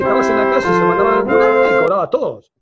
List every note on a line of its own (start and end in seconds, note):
0.00 0.63 C4
0.00 0.62 E4
0.00 0.65 G4
0.00 1.25 C5
0.62 0.95 F3
0.62 1.25 F4
0.62 0.96 A4
0.95 1.26 G3
0.95 1.27 A#4
1.25 1.88 A3
1.25 1.88 C4
1.25 1.88 C5
1.25 1.88 F5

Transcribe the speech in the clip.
Estabas en la calle y se mandaban algunas y cobrabas todos.